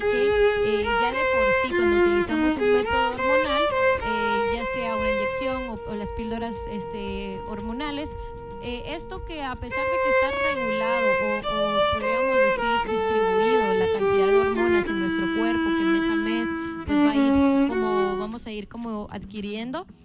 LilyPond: \new Staff \with { instrumentName = "violin" } { \time 4/4 \tempo 4 = 105 gis'4. ais'8 c''4 f'4 | dis'8 gis'8 ais'8 c''8 d''8 c''8 ais'4 | c''2 ais'2~ | ais'1~ |
ais'4 c''4 cis''8 c''4. | d''4 c''4 ais'8 a'4.~ | a'8 g'4 f'8 e'2~ | e'4. d'8 cis'4 fis'4 | }